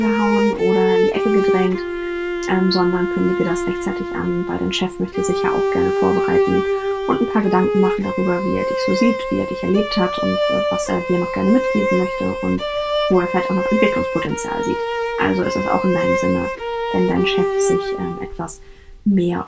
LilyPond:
\new Staff \with { instrumentName = "violin" } { \time 4/4 \tempo 4 = 105 ais'4 a'4 g'4 f'4~ | f'1~ | f'4 g'2.~ | g'4 gis'4 c''2~ |
c''4 d''2 c''4~ | c''2 d''4 c''4~ | c''4 ais'2 c''4~ | c''4 ais'4 g'2 | }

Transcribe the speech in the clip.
gehauen oder in die Ecke gedrängt, ähm, sondern kündige das rechtzeitig an, weil dein Chef möchte sich ja auch gerne vorbereiten und ein paar Gedanken machen darüber, wie er dich so sieht, wie er dich erlebt hat und äh, was er dir noch gerne mitgeben möchte und wo er vielleicht auch noch Entwicklungspotenzial sieht. Also ist es auch in deinem Sinne, wenn dein Chef sich ähm, etwas mehr